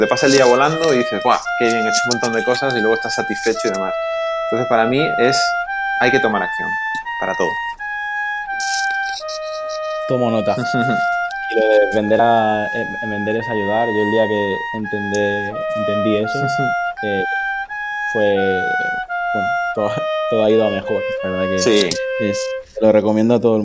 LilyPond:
\new Staff \with { instrumentName = "clarinet" } { \time 4/4 \tempo 4 = 85 c''4 dis''4 f''4 g''4~ | g''4 e''2 f''4 | g''4 a''4 ais''4 gis''4 | g''4 dis''2 f''4 |
g''4 gis''2 ais''4~ | ais''4 gis''4 dis''4 f''4 | g''4 gis''4 fis''4 f''4 | dis''4 cis''8 c''8 cis''4 c''4 | }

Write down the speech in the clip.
te pasa el día volando y dices, ¡guau! ¡Qué bien! He hecho un montón de cosas y luego estás satisfecho y demás. Entonces, para mí es, hay que tomar acción, para todo. Tomo nota. y lo de vender, a, eh, vender es ayudar. Yo el día que entendé, entendí eso, eh, fue, bueno, todo, todo, ha ido a mejor. La verdad que sí. es, lo recomiendo a todo el